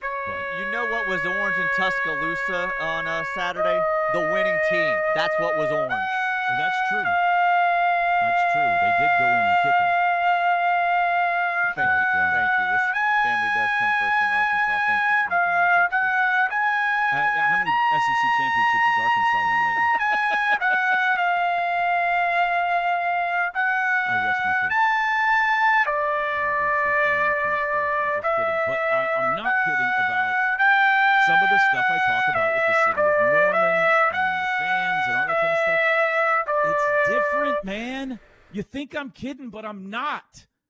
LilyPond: \new Staff \with { instrumentName = "trumpet" } { \time 4/4 \tempo 4 = 51 cis''2. dis''4~ | dis''4 fis''4 f''2~ | f''2 fis''4 gis''4~ | gis''4 f''8 fis''8 gis''4 ais''4~ |
ais''4 gis''8 fis''8 f''2 | fis''4 a''4 d''2 | e''4 fis''4 g''4 fis''8 e''8 | d''8 e''8 fis''4 e''4 d''4 | }